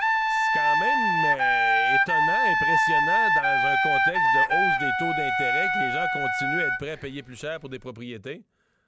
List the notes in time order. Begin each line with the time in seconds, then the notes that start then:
0.00 A5
1.38 G5
2.07 A5
3.42 G5
4.14 A5
4.49 G5
4.79 F#5